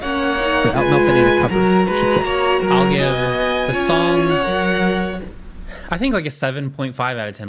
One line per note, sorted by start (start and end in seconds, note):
0.00 0.74 A#3
0.00 0.39 C#4
0.00 0.74 C#5
0.00 0.75 F#5
0.40 0.74 D#4
0.74 1.48 G#3
0.74 1.48 F4
0.74 1.49 B4
0.74 1.49 G#5
1.49 1.87 F#3
1.49 3.70 F#4
1.49 1.86 A#4
1.49 2.97 A#5
1.86 2.22 G#3
1.86 2.23 B4
2.22 2.59 A#3
2.22 2.60 C#5
2.60 2.98 F#3
2.60 2.97 A#4
2.97 3.74 B3
2.97 3.71 D#5
2.97 4.27 G#5
3.70 4.46 C#4
3.70 4.42 F4
3.70 5.21 C#5
4.29 5.21 F#5
4.42 5.20 F#3
4.42 5.17 A#4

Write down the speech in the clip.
The Melt Banana cover, I should say. I'll give the song I think like a 7.5 out of 10.